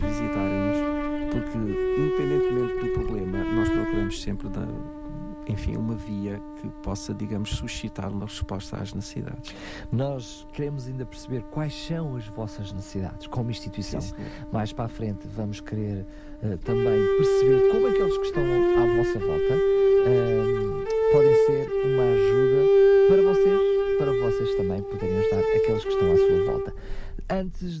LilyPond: \new Staff \with { instrumentName = "viola" } { \time 4/4 \tempo 4 = 72 d'2 fis'2 | e'4 d'2.~ | d'1~ | d'1~ |
d'1 | g'2 f'4 g'4~ | g'4 a'4 g'2~ | g'2 a'4 g'4 | }